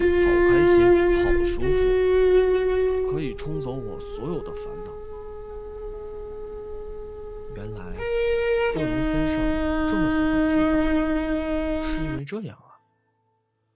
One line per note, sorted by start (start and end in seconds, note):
0.00 1.57 F4
1.61 3.19 F#4
3.19 7.98 G#4
7.98 8.76 A#4
8.76 12.16 D#4